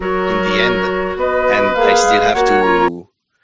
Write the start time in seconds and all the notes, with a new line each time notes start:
0.00 F#3 F#4 A#4 C#5
1.16 B3 B4 D#5
1.74 A#3 G#4 F5
2.03 G#3
2.32 A#3 F#4 C#5 F#5
2.61 F4 A#5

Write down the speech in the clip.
in the end, and I still have to